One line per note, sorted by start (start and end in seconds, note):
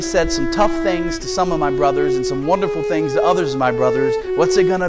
0.00 1.20 E4
1.21 2.41 F#4
2.42 3.62 G#4
3.63 4.23 A4
4.23 4.81 F#4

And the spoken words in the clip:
said some tough things to some of my brothers and some wonderful things to others of my brothers. What's it going to